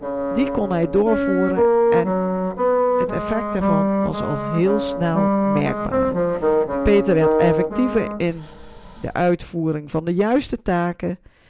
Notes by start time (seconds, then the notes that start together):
0.00 C#3
1.04 C#4
1.55 A#3
2.03 F#3
2.56 B3
3.07 G#3
3.59 G3
4.11 G#3
4.62 C#3
5.13 G3
5.63 G#3
5.90 C4
6.13 F3
6.40 D#3
6.66 C#3
7.19 D#3
7.69 G#3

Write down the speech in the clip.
die kon hij doorvoeren en het effect daarvan was al heel snel merkbaar. Peter werd effectiever in de uitvoering van de juiste taken